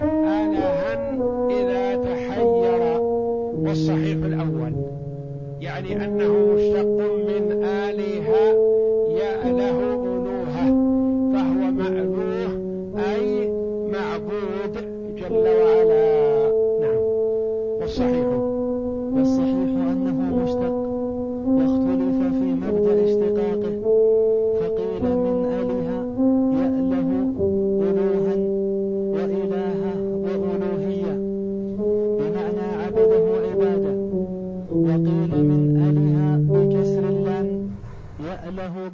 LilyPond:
\new Staff \with { instrumentName = "tuba" } { \time 4/4 \tempo 4 = 51 dis'8 cis'8 b4 ais4 dis4 | cis4 gis2 a4 | b4 c'4 fis4 gis4~ | gis4 a2~ a16 b8.~ |
b16 c'4 b4 c'4 gis8.~ | gis16 a4 b4 c'4 g8.~ | g2. gis4 | a8 g8 fis8 e8 d4 g4 | }